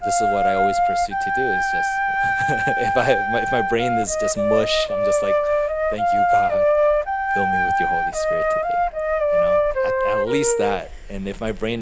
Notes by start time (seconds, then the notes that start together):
0.00 F5
1.10 G5
3.77 F5
4.06 D#5
4.35 D5
4.59 D#5
4.87 D5
5.67 D#5
5.97 F5
6.49 D5
7.05 G5
8.12 D#5
8.62 F5
8.92 D#5
9.19 D5
9.74 C5
10.26 A#4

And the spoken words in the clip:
this is what I always pursue to do. Is just if I if my brain is just mush, I'm just like, thank you God, fill me with your Holy Spirit today. You know, at, at least that. And if my brain